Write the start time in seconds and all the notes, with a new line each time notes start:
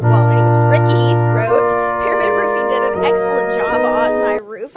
0.00 A#2 D4 F4 A#4
1.46 A#3 F4 A#4 D5
2.20 G#3
2.94 F#3 A#3 D#5
3.69 B3 D#4
4.05 G#4